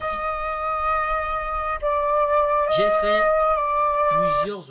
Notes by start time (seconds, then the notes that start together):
0.00 D#5
1.81 D5
2.67 D#5
3.56 D5